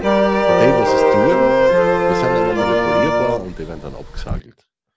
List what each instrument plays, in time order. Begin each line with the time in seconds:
0.00 bassoon G3, cello G4, saxophone A#4, violin D5
0.46 bassoon F3
0.83 bassoon D#3, violin C5
1.28 bassoon C3
1.68 bassoon F3, cello F4, saxophone A4
2.54 bassoon A#2, saxophone A#4, violin D5